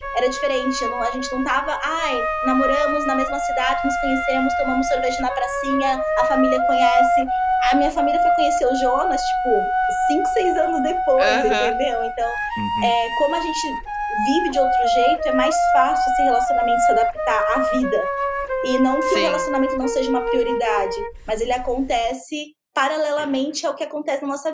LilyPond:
\new Staff \with { instrumentName = "flute" } { \time 4/4 \tempo 4 = 91 cis''2. dis''4~ | dis''4 f''2. | cis''4 dis''4 f''4 fis''4 | f''4 fis''2.~ |
fis''2~ fis''8 gis''8 ais''4~ | ais''4 gis''4 fis''8 f''8 dis''8 f''8 | fis''4 f''4 dis''4 cis''4 | c''2 ais'2 | }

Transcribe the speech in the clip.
Era diferente. Não, a gente não tava, ai, namoramos na mesma cidade, nos conhecemos, tomamos sorvete na pracinha, a família conhece. A minha família foi conhecer o Jonas, tipo, cinco, seis anos depois, uhum. entendeu? Então, uhum. é, como a gente vive de outro jeito, é mais fácil esse relacionamento se adaptar à vida. E não que Sim. o relacionamento não seja uma prioridade, mas ele acontece paralelamente ao que acontece na nossa